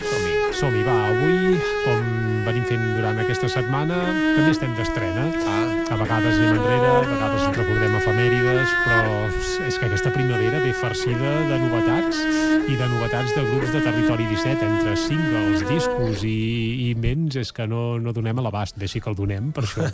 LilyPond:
\new Staff \with { instrumentName = "cello" } { \time 4/4 \tempo 4 = 119 gis'4 fis'2 gis'4 | fis'1 | dis'4 e'2. | dis'4 b4 cis'4 fis'4~ |
fis'4 f'4 fis'2~ | fis'2 e'2 | dis'4 gis'2 dis'4 | e'2 dis'4 b4 | }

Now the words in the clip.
Som-hi. Som-hi, va. Avui, com venim fent durant aquesta setmana, també estem d'estrena. Ah. A vegades anem enrere, a vegades recordem efemèrides, però és que aquesta primavera ve farcida de novetats i de novetats de grups de Territori 17, entre singles, discos i, i invents, és que no, no donem a l'abast, deixi que el donem, per això